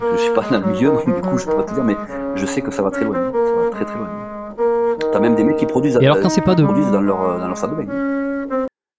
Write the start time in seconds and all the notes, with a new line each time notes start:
0.00 A#3
0.40 G#3
0.61 F#3
0.83 D#3
1.04 F3
1.21 F#3
1.45 D#3
1.66 G#3
2.06 C#3
2.90 C#4
3.11 C4
3.32 A#3
3.72 G#3
4.56 A#3
4.97 D#3
6.20 D#4
6.60 G3
7.04 G#3
7.85 C#4
8.49 C4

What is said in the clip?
Je suis pas dans le milieu, donc du coup, je peux pas te dire, mais je sais que ça va très loin. Hein. Ça va très très loin. Hein. T'as même des mecs qui produisent, alors quand c'est pas de... produisent dans leur dans leur salle de bain. Hein.